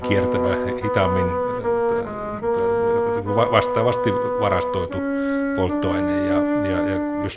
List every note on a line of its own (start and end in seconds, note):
0.00 0.80 B2
0.80 1.61 B3
1.62 2.03 A#3
2.04 2.41 G#3
2.41 3.22 A#3
3.25 4.87 B3
4.88 5.67 C#4
5.67 7.29 D4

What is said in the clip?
kiertävä, hitaammin vastaavasti varastoitu polttoaine ja, ja, ja jos